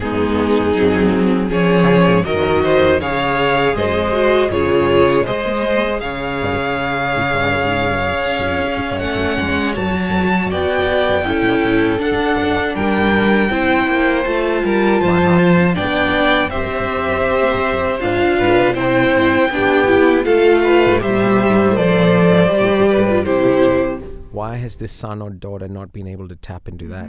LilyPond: <<
  \new Staff \with { instrumentName = "violin" } { \time 4/4 \tempo 4 = 80 gis'2 cis''4 dis''4 | f''4 dis''4 cis''4 dis''4 | f''1 | fis''4 a''4 g''2 |
fis''4 g''2 a''4~ | a''4 g''4 e''2 | f''4 g''2 f''4 | e''4 d''2 c''4 | }
  \new Staff \with { instrumentName = "violin" } { \time 4/4 dis'2 gis'4 ais'8 c''8 | cis''4 c''4 gis'4 c''4 | cis''1~ | cis''2 d''4 a'4~ |
a'4 ais'4 c''4. ais'8 | c''4 d''4 c''2~ | c''8 b'8 c''4 g'4 a'8 b'8 | c''2~ c''8 b'8 g'4 | }
  \new Staff \with { instrumentName = "viola" } { \time 4/4 b4 c'4 cis'4 fis'4 | gis'4. fis'8 f'4 gis'4~ | gis'1 | cis'4 fis'2 e'4 |
d'2 e'4 f'4~ | f'4 d'4 g'2 | f'4 e'4 d'8 e'8 f'4 | g'4 a'4 g'8. f'16 e'4 | }
  \new Staff \with { instrumentName = "cello" } { \time 4/4 gis4 fis4 f4 dis4 | cis4 gis4 cis4 gis4 | cis2. cis'4 | a8 gis8 fis4 b4 cis'4 |
d'4 g4 c'8 ais8 a8 g8 | f4 b4 c'2 | d'4 c'4 b4 a4 | g4 f4 g4 c4 | }
>>